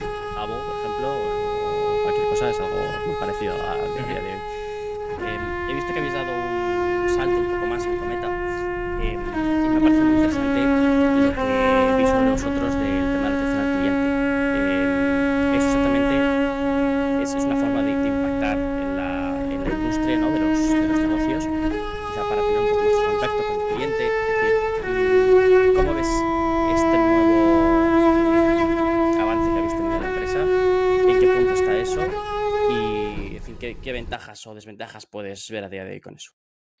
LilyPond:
\new Staff \with { instrumentName = "cello" } { \time 4/4 \tempo 4 = 58 gis'1~ | gis'4 f'2.~ | f'4 dis'4 cis'4 c'4 | cis'1~ |
cis'2. dis'4~ | dis'4 gis'2 a'4 | fis'4 e'2.~ | e'4 fis'2 gis'4 | }